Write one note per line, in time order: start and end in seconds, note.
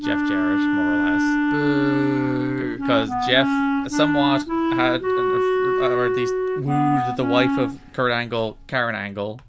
0.00 2.75 D4
2.77 3.04 C#4
3.07 3.31 B3
3.31 3.86 C#4
3.89 4.44 D4
4.45 5.00 E4
5.00 6.64 F#4
6.64 7.17 B3
7.17 7.72 C#4